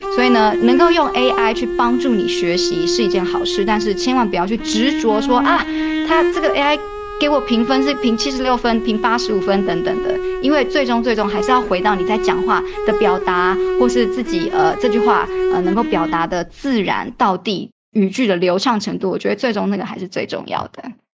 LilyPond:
\new Staff \with { instrumentName = "viola" } { \time 4/4 \tempo 4 = 118 g'4 f'4 g'4 f'4~ | f'1~ | f'4 dis'4 cis'4 dis'4 | f'8 g'8 gis'2.~ |
gis'4 fis'2.~ | fis'2 gis'4 fis'4~ | fis'4 gis'4 fis'2 | e'8 fis'8 gis'4 fis'8. e'16 dis'4 | }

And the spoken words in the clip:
所以呢，能够用 AI 去帮助你学习是一件好事，但是千万不要去执着说啊，他这个 AI 给我评分是评七十六分、评八十五分等等的，因为最终最终还是要回到你在讲话的表达，或是自己呃这句话呃能够表达的自然到底语句的流畅程度，我觉得最终那个还是最重要的。